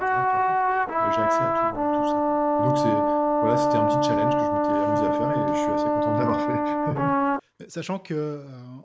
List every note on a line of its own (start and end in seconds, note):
0.00 0.87 F#4
0.88 1.74 E4
1.74 6.95 D4
6.97 7.40 C#4